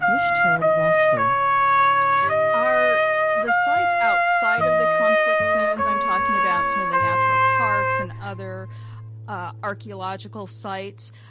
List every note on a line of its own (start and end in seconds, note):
0.00 0.58 F5
0.61 1.17 D#5
1.17 2.29 C#5
2.29 3.44 D#5
3.47 4.59 F5
4.59 5.75 D#5
5.77 6.92 C#5
6.92 8.08 C5